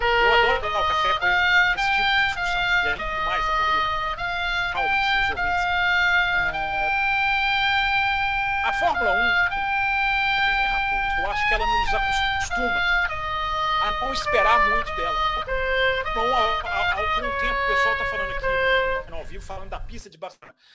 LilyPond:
\new Staff \with { instrumentName = "oboe" } { \time 4/4 \tempo 4 = 101 ais'4 dis''4 f''4 g''4 | f''4 dis''2 f''4 | g''4 f''2 g''4~ | g''2. f''4 |
g''2. gis''8 ais''8 | g''4 f''4 dis''2 | d''4 dis''4 c''4 dis''4 | f''8 dis''8 cis''2 c''4 | }